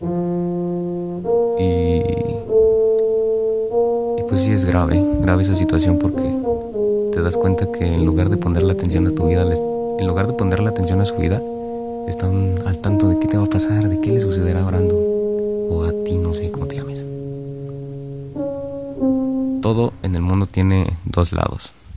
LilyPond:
\new Staff \with { instrumentName = "tuba" } { \time 4/4 \tempo 4 = 98 f2 ais2 | a2 ais4 c'4 | d'4 dis'8 d'8 c'8 ais8 gis4 | ais4 dis8 f8 g8 dis8 ais4~ |
ais1~ | ais4 dis'2 g4 | gis2. cis4~ | cis2 cis'4 c'4 | }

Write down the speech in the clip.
Y, y pues sí es grave, grave esa situación porque te das cuenta que en lugar de ponerle atención a tu vida, en lugar de ponerle atención a su vida, están al tanto de qué te va a pasar, de qué le sucederá a Brandon, o a ti, no sé cómo te llames. Todo en el mundo tiene dos lados.